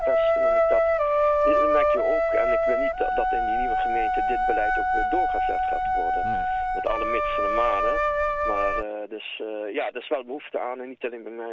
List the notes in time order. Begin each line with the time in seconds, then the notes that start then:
0.00 E5
0.98 D5
1.96 E5
2.92 F#5
6.85 D5